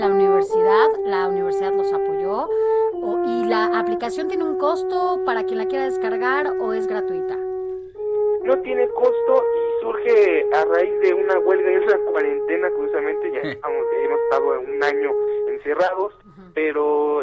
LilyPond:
\new Staff \with { instrumentName = "horn" } { \time 4/4 \tempo 4 = 123 g'4 a'4 g'2~ | g'4 a'4 f'2~ | f'16 fis'2.~ fis'8.~ | fis'1~ |
fis'16 gis'4 fis'8 gis'8 ais'4.~ ais'16~ | ais'16 gis'2.~ gis'8.~ | gis'1 | ais'2 gis'2 | }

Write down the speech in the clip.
la universidad la universidad los apoyó y la aplicación tiene un costo para quien la quiera descargar o es gratuita. No tiene costo y surge a raíz de una huelga y una cuarentena, curiosamente, ya hemos estado un año encerrados, pero